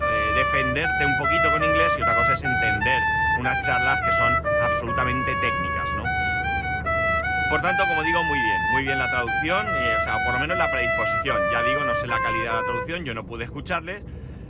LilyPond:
\new Staff \with { instrumentName = "trumpet" } { \time 4/4 \tempo 4 = 149 d''2 fis''4 e''4 | d''4 e''4 fis''4 a''4~ | a''8 g''8 fis''4 e''4 d''4 | cis''2. fis''4 |
g''8 fis''8 e''4 fis''4 g''4 | a''2 fis''4 g''8 fis''8 | e''4 fis''4 e''2 | d''2 c''4 b'4 | }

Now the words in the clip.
eh, defenderte un poquito con inglés y otra cosa es entender unas charlas que son absolutamente técnicas, ¿no? Por tanto, como digo, muy bien, muy bien la traducción, eh, o sea, por lo menos la predisposición. Ya digo, no sé la calidad de la traducción, yo no pude escucharles,